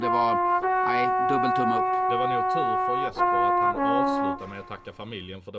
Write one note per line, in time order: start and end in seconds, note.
0.00 0.62 F4
0.62 3.12 F#4
3.18 3.75 F4
3.75 4.38 C#4